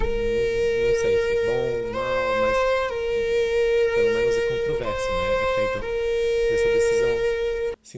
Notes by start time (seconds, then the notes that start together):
0.00 A#4
1.94 C5
2.89 A#4
4.83 C5
5.81 A#4